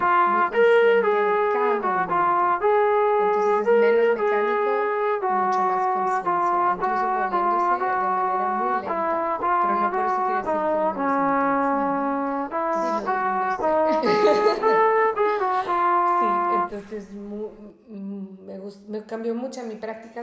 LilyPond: \new Staff \with { instrumentName = "trombone" } { \time 4/4 \tempo 4 = 115 f'4 ais'4 gis'4. fis'8 | f'4 gis'2 ais'4 | gis'2 fis'2 | f'4 fis'4 f'4 fis'4~ |
fis'4 e'4 f'4 fis'4 | dis'4 cis'2. | e'4 fis'4 dis'4 gis'4 | a'4 gis'8 fis'8 f'2 | }